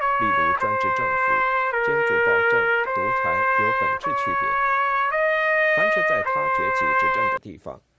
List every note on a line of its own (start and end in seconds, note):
0.00 0.57 C#5
0.60 1.72 C5
1.72 2.86 A#4
2.86 3.99 C5
4.02 5.11 C#5
5.11 6.24 D#5
6.25 7.37 C5